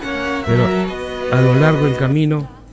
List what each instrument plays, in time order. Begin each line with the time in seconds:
0.00 cello A#3, viola C#4, violin C#5 F#5
0.42 cello F#3, viola F#4, violin A#4 E5
0.88 cello B3, violin B4 D#5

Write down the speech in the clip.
pero a lo largo del camino